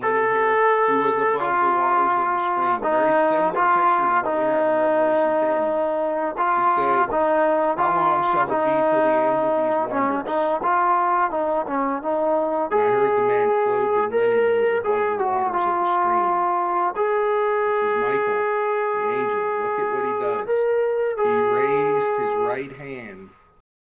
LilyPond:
\new Staff \with { instrumentName = "trombone" } { \time 4/4 \tempo 4 = 85 a'2 f'2 | dis'4 f'4 dis'2~ | dis'4 f'4 dis'4 f'4 | dis'2 cis'8 dis'8 f'4 |
dis'8 cis'8 dis'4 gis'2 | ais'4 gis'8 fis'8 f'2 | gis'1~ | gis'4 ais'4 gis'2 | }